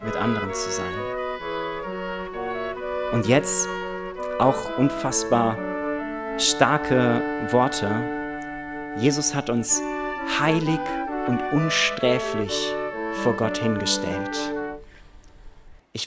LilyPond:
<<
  \new Staff \with { instrumentName = "flute" } { \time 4/4 \tempo 4 = 130 e''2 dis''4 cis''4~ | cis''4 fis''8 e''8 d''4 cis''4~ | cis''4 d''4 e''4 cis''4 | d''4 e''4 fis''2~ |
fis''1~ | fis''4 a''2 g''4 | fis''4 e''2 d''4 | cis''4 d''4 b'4 a'4 | }
  \new Staff \with { instrumentName = "oboe" } { \time 4/4 b'4 cis''4. b'4. | ais'4 cis''4 b'4 ais'4~ | ais'4 b'2 a'4~ | a'1~ |
a'1~ | a'4 d''4. cis''8 b'4 | a'8 d''4. cis''4 a'4~ | a'2~ a'8 g'4 fis'8 | }
  \new Staff \with { instrumentName = "clarinet" } { \time 4/4 gis'4 fis'2 gis'4 | fis'1~ | fis'2 e'2 | d'4. cis'8 d'2~ |
d'1~ | d'4 fis'4 e'4 d'8 e'8 | fis'4 b'4 a'8 g'8 fis'4 | e'4 d'2. | }
  \new Staff \with { instrumentName = "bassoon" } { \time 4/4 gis4 ais4 b4 e4 | fis4 ais,4 b4 fis4~ | fis4 b8 a8 gis4 a8 g8 | fis8 d8 a4 d2~ |
d1~ | d4 d'4 cis'8 a8 b8 cis'8 | d'4 gis4 a4 d4 | a8 g8 fis8 d8 g4 d4 | }
>>